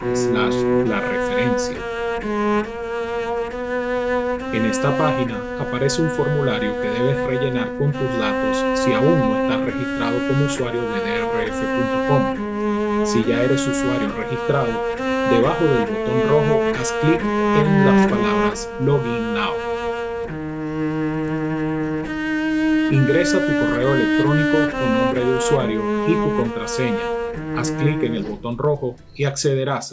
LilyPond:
\new Staff \with { instrumentName = "cello" } { \time 4/4 \tempo 4 = 68 b,4 b4 ais8 gis8 ais4 | b4 c'4 b2~ | b4 c'2 cis'4 | ais4 c'4 gis4 cis'4 |
ais4 c'8 ais8 a4 ais8 gis8 | g8 gis8 ais2 dis4~ | dis4 dis'4 d'4 dis'8 d'8 | c'8 ais8 gis4 ais4 dis4 | }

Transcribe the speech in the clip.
slash la referencia. En esta página aparece un formulario que debes rellenar con tus datos si aún no estás registrado como usuario de drf.com. Si ya eres usuario registrado, debajo del botón rojo haz clic en las palabras Login Now. Ingresa tu correo electrónico o nombre de usuario y tu contraseña. Haz clic en el botón rojo y accederás